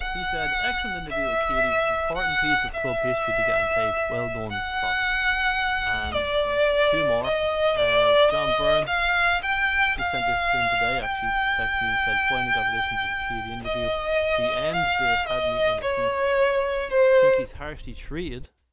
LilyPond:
\new Staff \with { instrumentName = "violin" } { \time 4/4 \tempo 4 = 110 fis''2 e''2 | fis''4 e''2.~ | e''16 fis''2. d''8.~ | d''4~ d''16 dis''4 d''4 dis''8.~ |
dis''16 f''4 g''4 f''4.~ f''16~ | f''16 g''2.~ g''8.~ | g''4 dis''2 f''4 | dis''4 cis''2 c''4 | }